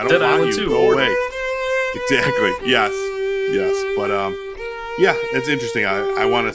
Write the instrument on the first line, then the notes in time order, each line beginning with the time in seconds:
violin
0.01 G4
0.67 A4
0.97 B4
1.30 C5
1.94 B4
2.60 G4
4.57 A#4
5.89 G4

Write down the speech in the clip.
don't Dead want Island you. 2, Go order. away. Exactly. Yes. Yes. But um, yeah, it's interesting. I I want to